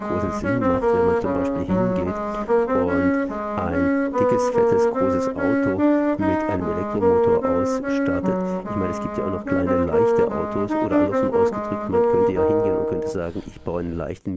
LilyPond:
\new Staff \with { instrumentName = "bassoon" } { \time 4/4 \tempo 4 = 146 gis4 cis'8 c'8 ais4 cis4 | fis4 gis4 ais8 c'8 cis'4 | gis4 cis'4 b4 ais4 | c'4 cis'4 d'4 dis'4 |
gis4 ais4 c'4 cis'4 | fis4 gis2 cis'8 c'8 | ais4 gis4 dis'8 d'8 c'8 ais8 | gis4 ais4 dis2 | }